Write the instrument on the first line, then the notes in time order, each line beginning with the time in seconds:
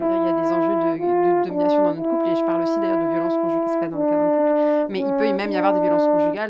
horn
0.00 E4
0.98 F4
1.48 D4
1.96 E4
3.92 D4
4.91 C#4
5.43 D4